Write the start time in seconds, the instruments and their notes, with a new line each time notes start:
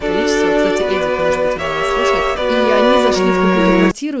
0.00 cello D4, viola F#4, violin A4 D5
0.78 cello B3, violin B4
1.57 cello A#3, viola G4, violin C#5 E5
2.36 cello B3, viola F#4, violin B4 D5
3.12 cello F#3, violin A#4 C#5
3.55 viola E4